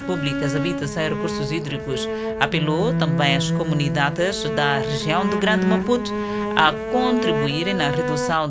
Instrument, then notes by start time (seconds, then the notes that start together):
cello
0.00 C#4
0.81 G#3
1.70 A3
2.51 E3
4.17 A3
5.00 G#3
5.42 F#3
5.81 G#3
6.69 A3
7.49 B3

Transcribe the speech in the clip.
Públicas, Habitação e Recursos Hídricos apelou também às comunidades da região do Grande Maputo a contribuírem na redução